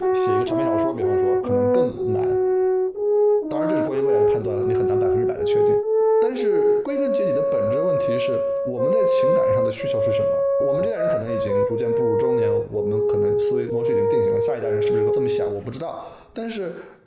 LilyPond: \new Staff \with { instrumentName = "horn" } { \time 4/4 \tempo 4 = 123 fis'4 e'4 fis'4 b4 | fis'2 gis'4 dis'4 | gis'4 fis'2 gis'4 | a'4 gis'4 cis''2~ |
cis''2 c''2 | cis''2~ cis''8 dis''8 cis''8 b'8 | ais'2 gis'2 | ais'2 gis'2 | }